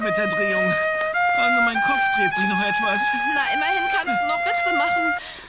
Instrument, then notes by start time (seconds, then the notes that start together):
trumpet
0.00 D#5
1.13 F5
1.74 G5
2.31 G#5
3.45 G5
4.06 F5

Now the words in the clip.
mit der Drehung. Ah, nur mein Kopf dreht sich noch etwas. Na, immerhin kannst du noch Witze machen.